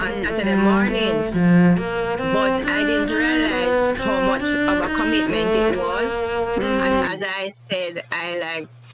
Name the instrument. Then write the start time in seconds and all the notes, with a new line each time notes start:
cello
0.00 A#3
0.26 A3
0.42 G3
0.88 A3
1.33 F3
1.77 A#3
2.18 C4
2.63 D4
3.08 D#4
3.50 B3
3.98 C4
4.40 D4
4.86 D#4
5.29 A3
5.74 A#3
6.61 C4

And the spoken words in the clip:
on Saturday mornings, but I didn't realize how much of a commitment it was. Mm-hmm. And as I said, I like